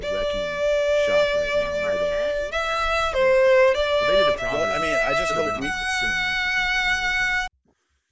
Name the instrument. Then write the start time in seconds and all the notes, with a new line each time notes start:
violin
0.02 D5
2.51 E5
3.13 C5
3.74 D5
4.38 E5
5.61 F#5